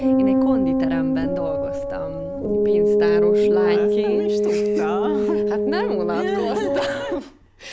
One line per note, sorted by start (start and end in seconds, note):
0.00 1.20 C4
1.21 2.41 C#4
2.43 6.61 G#3
6.61 7.19 C#4